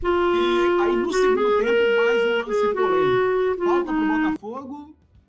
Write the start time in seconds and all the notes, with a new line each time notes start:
0.02 F4
1.10 F#4
1.36 G#4
1.62 A#4
2.47 G#4
2.74 F#4
3.57 F4
3.83 D#4